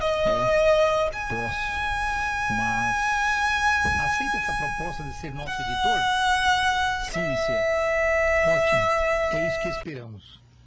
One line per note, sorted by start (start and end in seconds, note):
0.00 1.09 D#5
1.13 5.46 G#5
5.46 7.10 F#5
7.13 9.83 E5